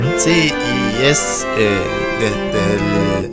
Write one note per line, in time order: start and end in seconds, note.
0.00 0.47 A3
0.00 0.24 F4
0.00 0.46 C5
0.00 0.26 F5
0.24 0.47 E4
0.24 0.46 A5
0.46 0.70 B3
0.46 0.93 D4
0.46 1.38 D5
0.46 0.92 G5
0.70 0.93 G3
0.92 1.18 A3
0.92 2.77 G4
0.92 1.37 F5
1.18 1.39 B3
1.38 1.61 C4
1.38 2.53 C5
1.38 1.61 E5
1.61 1.83 D4
1.61 1.86 F5
1.83 2.29 E4
1.83 2.29 G5
2.29 2.53 G3
2.29 2.75 D5
2.53 2.76 F3
2.53 3.21 B4
2.76 3.21 E3
2.76 3.21 G#4
2.76 2.99 E5
2.99 3.21 D5